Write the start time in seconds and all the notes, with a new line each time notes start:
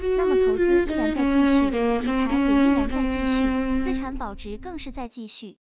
0.00 F#4
0.57 F4
0.89 D#4
1.16 C#4
1.72 A#3
2.05 C4
2.29 C#4
2.90 C4